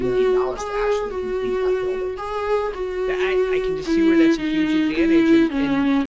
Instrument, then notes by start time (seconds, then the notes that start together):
viola
0.00 F#4
0.56 G#4
1.10 F#4
2.17 G#4
2.74 F#4
3.86 E4
4.37 D#4
4.96 E4
5.49 C#4